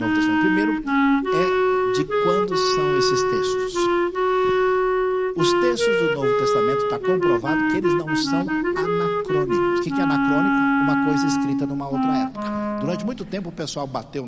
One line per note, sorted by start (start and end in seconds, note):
0.00 0.82 D#4
0.83 1.22 C#4
1.22 2.04 F#4
2.07 2.48 G#4
2.48 3.71 F#4
3.72 4.11 F4
4.11 5.34 F#4
5.35 5.76 F4
5.76 6.17 A#4
6.19 7.00 G#4
7.00 7.18 F#4
7.18 7.39 F4
7.42 7.80 D#4
7.80 8.01 F4
8.04 8.22 D#4
8.22 8.43 C#4
8.45 8.62 D#4
8.62 8.73 F4
8.73 8.83 F#4
8.83 9.24 G#4
9.25 9.45 F#4
9.46 9.86 F4
9.86 11.88 C#4
11.88 12.29 C4
12.31 13.13 G#3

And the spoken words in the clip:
Novo Testamento. Primeiro, é de quando são esses textos. Os textos do Novo Testamento está comprovado que eles não são anacrônicos. O que é anacrônico? Uma coisa escrita numa outra época. Durante muito tempo o pessoal bateu